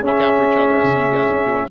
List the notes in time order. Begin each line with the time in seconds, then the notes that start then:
0.00 C#4 G#4 E5
0.83 C#3
1.28 C#4